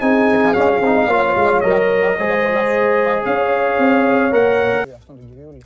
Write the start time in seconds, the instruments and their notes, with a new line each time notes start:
0.00 tuba C4, trombone D#4, horn G#4, trumpet G#5
0.53 trombone C#4, tuba C#4, trumpet F5
0.80 tuba C4, trombone D#4
1.07 tuba A#3, trombone F4, horn C#5
1.35 tuba G#3
1.60 tuba F#3, trombone A#4, trumpet D#5
2.17 tuba G#3, trombone G#4, horn C5
3.24 tuba C#4, horn C#5, trumpet F5
3.78 tuba C4
4.31 tuba A#3, trombone A#4, trumpet F#5